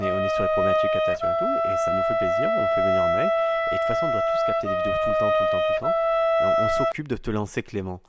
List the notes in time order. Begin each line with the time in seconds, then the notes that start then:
0.00 D#5
1.20 E5
4.64 D#5
5.82 E5